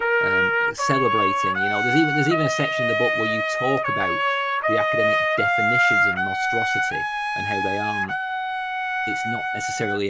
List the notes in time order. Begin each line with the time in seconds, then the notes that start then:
0.00 A#4
0.78 C#5
1.54 F#5
2.30 D#5
3.83 C#5
4.62 D#5
5.37 F5
6.16 F#5
6.91 G#5
8.08 F#5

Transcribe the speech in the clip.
um, celebrating. You know, there's even there's even a section in the book where you talk about the academic definitions of monstrosity and how they aren't. It's not necessarily